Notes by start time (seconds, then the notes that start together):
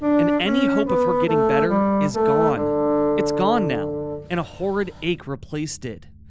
0.00 D4
0.44 C#4
0.85 B3
1.26 A3
1.68 G3
2.13 A3
2.54 D3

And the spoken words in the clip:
and any hope of her getting better is gone. It's gone now, and a horrid ache replaced it.